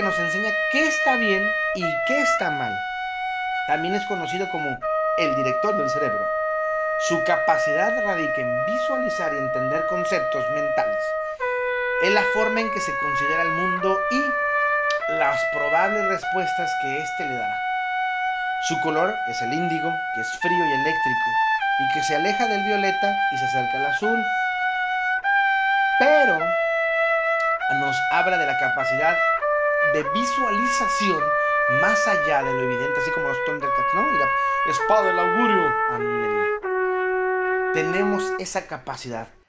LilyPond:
\new Staff \with { instrumentName = "trumpet" } { \time 4/4 \tempo 4 = 50 dis''4. e''8 fis''2 | dis''1~ | dis''4. b'4 cis''4 d''8~ | d''8 e''4 fis''2~ fis''8~ |
fis''4 a''4 g''2 | fis''4 g''4 e''4 fis''4 | e''8 d''8 cis''4 d''4 b'4 | cis''4 a'4 gis'8 fis'4. | }